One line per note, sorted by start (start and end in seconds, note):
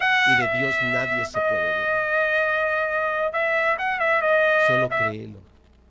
0.00 0.41 F#5
0.41 1.30 E5
1.34 3.32 D#5
3.32 3.77 E5
3.78 3.99 F#5
3.99 4.21 E5
4.21 4.88 D#5
4.90 5.12 E5